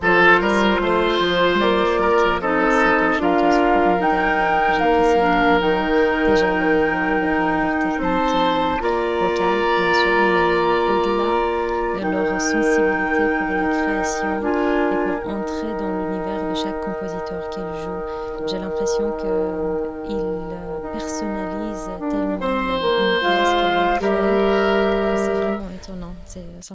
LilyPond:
<<
  \new Staff \with { instrumentName = "flute" } { \time 4/4 \tempo 4 = 75 c''2 d''4 dis''4 | f''4 g''4 f''4 g''4~ | g''2 a''4 ais''4~ | ais''2. g''4~ |
g''2 gis''4 g''4~ | g''1~ | g''1~ | g''4 f''4 e''2 | }
  \new Staff \with { instrumentName = "oboe" } { \time 4/4 a'8 ais'8 c''4. ais'8 a'4 | ais'1~ | ais'2 c''4 d''4~ | d''2. ais'4~ |
ais'1~ | ais'1~ | ais'1 | c''2 ais'2 | }
  \new Staff \with { instrumentName = "clarinet" } { \time 4/4 f'2. dis'4 | f'4 dis'4. d'8 dis'4~ | dis'2. f'4~ | f'2. dis'4~ |
dis'2 f'4 dis'4~ | dis'1~ | dis'1~ | dis'4 f'4 g'2 | }
  \new Staff \with { instrumentName = "bassoon" } { \time 4/4 f8 g8 a8 f8 ais4 c'4 | d'4 dis'4 ais4 dis4~ | dis4 dis'4 c'4 ais4~ | ais2. dis4~ |
dis4 dis'4 d'4 dis'4~ | dis'2. dis4~ | dis2 dis'4. d'8 | c'8 ais8 gis4 g2 | }
>>